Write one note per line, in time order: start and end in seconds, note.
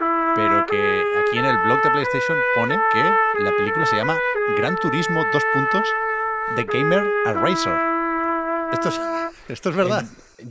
0.00 0.67 E4
0.68 1.35 G#4
1.35 2.02 A4
2.03 2.68 B4
2.68 3.34 A4
3.34 3.66 G#4
3.66 4.00 A4
4.02 4.35 B4
4.35 4.67 G#4
4.67 6.67 A4
6.68 7.34 G#4
7.34 9.34 E4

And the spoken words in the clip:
Pero que aquí en el blog de PlayStation pone que la película se llama Gran Turismo dos puntos The Gamer Eraser. Esto es, esto es verdad. En,